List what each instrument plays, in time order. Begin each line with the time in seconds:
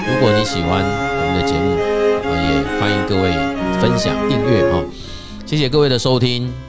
0.00 cello G#3, viola D#4, violin C5 G#5
0.24 violin F#5
0.44 cello C#3, viola C#4, violin G#4 F5
1.76 viola G#3, cello C4, violin D#5
2.22 viola C#4, cello C#4, violin F5
2.63 cello C4, viola D#4, violin F#5
3.10 viola C#4, cello C#4, violin F5
3.54 cello F#3, violin A#4 D#5
3.77 viola C4
3.88 viola A#3
4.00 cello G#3, viola C4, violin G#4
4.42 cello C#3, viola F4, violin C#5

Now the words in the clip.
如果你喜欢我们的节目啊，也欢迎各位分享订阅哈。谢谢各位的收听，